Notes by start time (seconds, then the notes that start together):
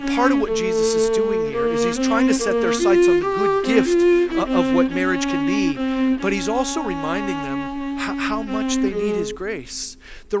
0.00 C#4
0.47 A3
1.53 A#3
1.95 C4
2.39 A#3
2.79 F4
3.21 G4
3.64 C4
3.85 F4
4.30 E4
4.45 C4
4.90 C#4
5.75 C4
6.19 C#4
8.47 C4
8.91 G#3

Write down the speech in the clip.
part of what Jesus is doing here is he's trying to set their sights on the good gift uh, of what marriage can be, but he's also reminding them how much they need his grace. The